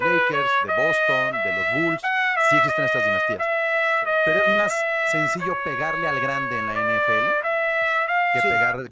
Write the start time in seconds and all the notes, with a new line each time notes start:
0.00 B4
0.32 C#5
0.67 D#5
1.32 E5
2.02 F#5
2.36 E5
2.68 D#5
3.39 E5
4.05 D#5
4.69 E5
5.39 C#5
6.74 D5
7.43 E5
8.07 F5